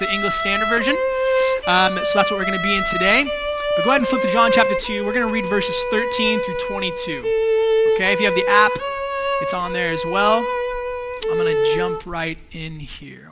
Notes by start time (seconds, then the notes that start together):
0.00 E5
0.79 C5
1.62 D5
2.41 E5
3.25 D5
4.00 C5
4.83 B4
7.22 A4
8.03 B4
8.79 C#5
9.63 B4
11.20 A4